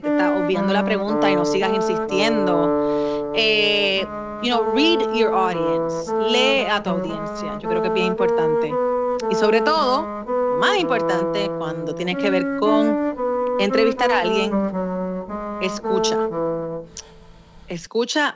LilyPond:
\new Staff \with { instrumentName = "bassoon" } { \time 4/4 \tempo 4 = 114 d'4 g4 d4 a4 | d2.~ d8 gis8~ | gis8 a2 e4 a8~ | a8 gis8 fis8 gis4 a4 ais8~ |
ais8 b4 a4 gis4 b8~ | b8 e2~ e8 cis'4 | d'4 b4 c'8 b8 a8 g8 | fis4 gis4 a4 e4 | }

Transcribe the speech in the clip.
te está obviando la pregunta y no sigas insistiendo. Eh, you know, read your audience, lee a tu audiencia, yo creo que es bien importante. Y sobre todo, lo más importante cuando tienes que ver con entrevistar a alguien, escucha. Escucha